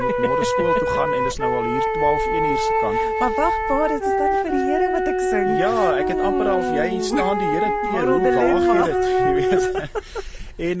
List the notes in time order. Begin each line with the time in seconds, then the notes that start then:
0.00 B4
1.38 A4
4.00 G4
4.45 F#4
7.10 G#4
7.97 F#4
8.40 F4
8.87 F#4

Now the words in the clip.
moet môre skool toe gaan en dis nou al hier 12 1 uur se kant. Maar wag, waar dit is dan vir die Here wat ek sing. Ja, ek het amper half jy staan die Here teer. Hoe waag jy dit, jy weet. en